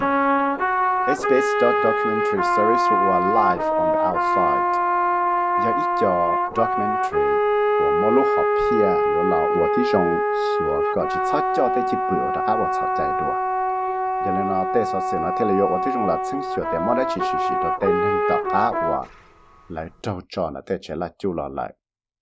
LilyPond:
\new Staff \with { instrumentName = "trombone" } { \time 4/4 \tempo 4 = 101 cis'4 fis'4 gis'2 | f'2 dis'4 f'4~ | f'2. fis'4 | gis'1~ |
gis'2~ gis'8 fis'4.~ | fis'1~ | fis'1 | e'4 fis'4 gis'4 fis'8 e'8 | }